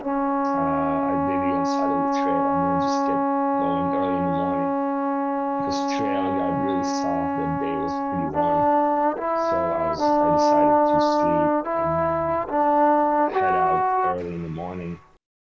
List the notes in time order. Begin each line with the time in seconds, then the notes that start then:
0.00 C#4
8.33 D4
9.17 E4
9.98 D4
11.64 E4
12.48 D4
13.33 F#4